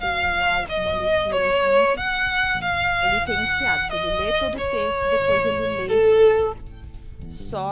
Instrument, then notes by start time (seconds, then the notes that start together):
violin
0.00 F5
0.68 D#5
1.32 C#5
1.97 F#5
2.61 F5
3.26 F#5
3.89 D#5
4.57 C#5
5.88 A4